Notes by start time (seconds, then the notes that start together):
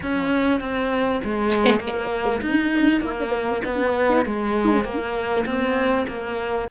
0.02 C#4
0.60 C4
1.24 G#3
1.80 A#3
2.41 D#4
3.01 A#3
3.64 B3
4.25 G#3
4.84 A#3
5.45 C4
6.07 A#3